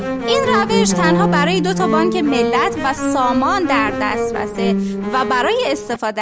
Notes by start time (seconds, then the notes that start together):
0.00 C4
0.20 A#3
0.44 A3
0.68 G3
0.90 F3
1.80 A3
2.27 A#3
2.76 D#4
2.97 C#4
3.20 C4
3.63 C#4
3.89 C4
4.10 A#3
4.32 G#3
4.55 G3
5.02 G#3